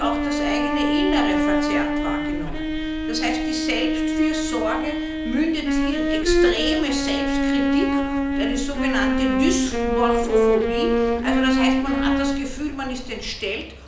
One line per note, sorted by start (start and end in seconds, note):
0.00 2.50 D4
2.53 5.64 D#4
5.64 5.92 C#4
5.92 6.23 D#4
6.23 6.55 F4
6.57 6.84 D#4
6.84 8.72 C#4
8.76 9.70 C4
9.72 10.30 A#3
10.30 10.61 A3
10.61 11.24 A#3
11.24 11.85 C4
11.85 12.47 C#4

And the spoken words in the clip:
auch das eigene Innere verzerrt wahrgenommen. Das heißt, die Selbstfürsorge mündet hier in extreme Selbstkritik, eine sogenannte Dysmorphophobie. Also das heißt, man hat das Gefühl, man ist entstellt